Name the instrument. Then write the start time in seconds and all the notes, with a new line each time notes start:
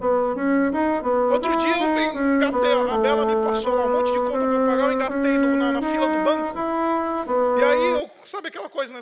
bassoon
0.00 B3
0.35 C#4
0.72 D#4
1.02 B3
1.41 E4
1.79 D#4
2.14 C#4
2.51 B3
2.89 A3
3.63 B3
4.32 C4
5.08 C#4
5.80 D#4
6.54 E4
7.26 B3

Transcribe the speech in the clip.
Outro dia eu engatei, a Bela me passou lá um monte de conta para eu pagar, eu engatei no, na, na fila do banco. E aí, eu, sabe aquela coisa, né?